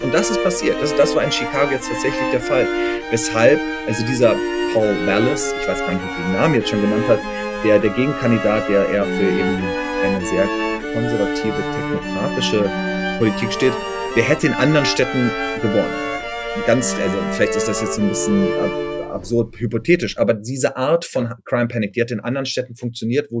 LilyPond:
<<
  \new Staff \with { instrumentName = "violin" } { \time 4/4 \tempo 4 = 100 d''4 dis''4 f''8 g''8 a''4 | f''4 g''4. gis''8 ais''4 | fis''4 f''4 fis''4 gis''4~ | gis''4 e''2 fis''4 |
gis''4 a''4 fis''2 | a''4 g''4 ais''2 | a''4 g''4 f''2 | e''2 d''2 | }
  \new Staff \with { instrumentName = "violin" } { \time 4/4 ais'4~ ais'16 a'8. ais'4 c''4 | ais'1 | gis'2 ais'4 gis'4 | c''4 cis''2 a'4 |
b'4 cis''4 a'2 | d''2.~ d''8 e''8 | f''4 e''4 d''8 cis''8 d''4~ | d''4 cis''4 a'2 | }
  \new Staff \with { instrumentName = "viola" } { \time 4/4 f'4 dis'4 d'4 dis'4 | f'4 dis'2 f'4 | dis'4 cis'2 dis'4 | gis'2. cis'4 |
d'4 e'4 d'2~ | d'2 g'2 | d'8 g'8 a'2 ais'4~ | ais'4 a'8 g'8 f'2 | }
  \new Staff \with { instrumentName = "cello" } { \time 4/4 ais4 c'4 ais4 c'4 | d'4 dis'2 d'4 | c'4 cis'4 ais4 c'4 | gis4 cis'2 fis4 |
b4 a4 d'4 d4 | fis2 g8 a8 ais8 c'8 | d'4 cis'4 d'4 ais4 | g4 a4 d2 | }
>>